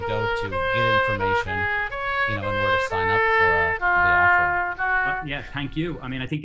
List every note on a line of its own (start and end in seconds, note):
0.00 0.48 A#4
0.51 1.19 C5
1.19 1.43 A#4
1.46 1.90 G#4
1.90 2.38 C#5
2.41 2.89 C5
2.90 3.79 A4
3.79 4.75 F4
4.77 5.25 F#4